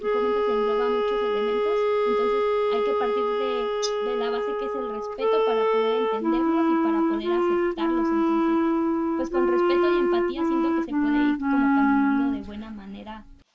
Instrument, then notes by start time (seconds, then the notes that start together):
clarinet
0.00 G#4
5.18 A4
6.21 E4
7.21 F4
7.75 E4
9.30 F4
10.33 E4
10.88 D4
11.37 C#4